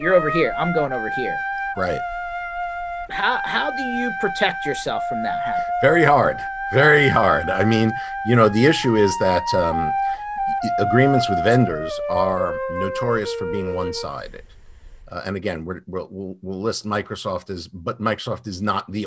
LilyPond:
\new Staff \with { instrumentName = "flute" } { \time 4/4 \tempo 4 = 136 dis''4 f''4 g''2 | f''2. g''4~ | g''2. f''4~ | f''2 g''2~ |
g''2. gis''4 | ais''2 g''4 gis''8 g''8 | f''2~ f''8 dis''8 d''4 | c''2 ais'2 | }